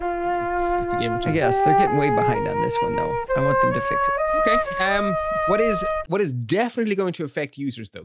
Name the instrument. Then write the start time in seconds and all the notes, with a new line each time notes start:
flute
0.00 F4
1.40 G4
1.86 G#4
2.33 A#4
3.28 C5
3.71 C#5
4.17 D#5
4.64 C#5
4.88 D#5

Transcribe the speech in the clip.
it's it's a game of chance. I guess they're getting way behind on this one though. I want them to fix it. Okay. Um what is what is definitely going to affect users though.